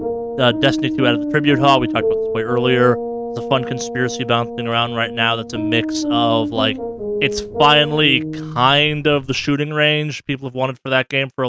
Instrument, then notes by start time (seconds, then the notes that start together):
tuba
0.00 A#3
0.49 D#4
0.97 D4
1.47 D#4
1.99 A3
2.45 A#3
5.54 D#4
6.01 D4
6.54 C4
6.78 A#3
6.98 G#3
7.54 A#3
7.99 D#3